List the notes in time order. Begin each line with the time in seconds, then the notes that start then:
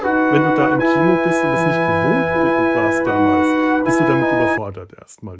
0.00 D#4 F#4 B4 F#5
0.78 E4 G#5
1.53 E3
2.34 E4
3.05 D#4 F#4 F#5
3.84 E4 G#5
4.19 D#4